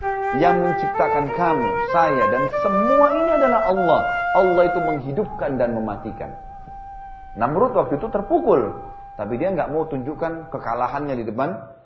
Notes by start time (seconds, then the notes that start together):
0.01 G4
0.93 A4
1.27 A#4
1.87 C5
2.51 D5
3.09 E5
3.74 F5
4.99 G5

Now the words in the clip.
Yang menciptakan kamu, saya dan semua ini adalah Allah. Allah itu menghidupkan dan mematikan. Namrud waktu itu terpukul, tapi dia nggak mau tunjukkan kekalahannya di depan